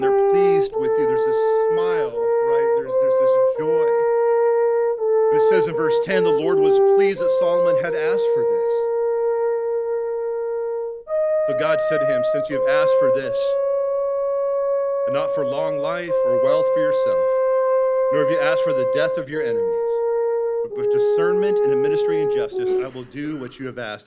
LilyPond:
\new Staff \with { instrumentName = "horn" } { \time 4/4 \tempo 4 = 84 g'4 a'2 ais'4 | c''4 ais'2 a'4 | ais'8 a'8 g'4 c''4 ais'4~ | ais'2.~ ais'8 dis''8~ |
dis''4. c''4 cis''4.~ | cis''2~ cis''8 c''4.~ | c''2. ais'4~ | ais'4 gis'2~ gis'8 fis'8 | }